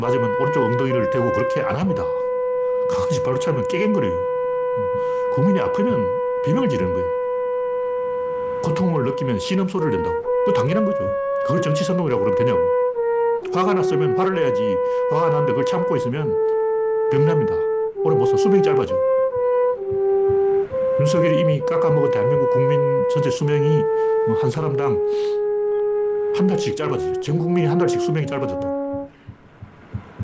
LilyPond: \new Staff \with { instrumentName = "horn" } { \time 4/4 \tempo 4 = 66 b'4 c''4 b'2~ | b'1~ | b'2~ b'8. ais'8 b'8 cis''16~ | cis''4~ cis''16 b'4 ais'8 fis'4 b'16~ |
b'4.~ b'16 a'2 g'16~ | g'8. c''8 b'8 g'4 c''4 b'16~ | b'4.~ b'16 a'4~ a'16 gis'4~ | gis'4. fis'8 f'4 cis'4 | }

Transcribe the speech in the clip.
맞으면 오른쪽 엉덩이를 대고 그렇게 안 합니다. 강아지 발로 차면 깨갱거려요. 어, 국민이 아프면 비명을 지르는 거예요. 고통을 느끼면 신음소리를 낸다고. 그거 당연한 거죠. 그걸 정치선동이라고 그러면 되냐고. 화가 났으면 화를 내야지. 화가 났는데 그걸 참고 있으면 병납니다. 오래 못 사. 수명이 짧아져. 윤석열이 이미 깎아먹은 대한민국 국민 전체 수명이 한 사람당 한 달씩 짧아졌어요. 전 국민이 한 달씩 수명이 짧아졌다고.